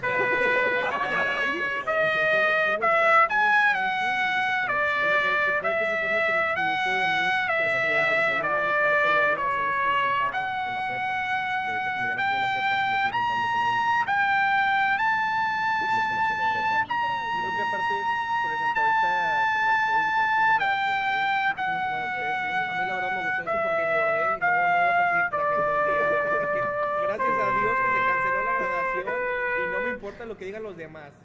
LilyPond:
\new Staff \with { instrumentName = "trumpet" } { \time 4/4 \tempo 4 = 64 b'4 cis''4 dis''4 e''8 gis''8 | fis''4 d''4 e''4 fis''4 | e''4 d''4 cis''4 fis''4~ | fis''4 g''4 ais''4 g''4 |
a''2 ais''2 | a''2 g''4 fis''4~ | fis''4 e''4 f''4 d''4~ | d''4 c''2 b'4 | }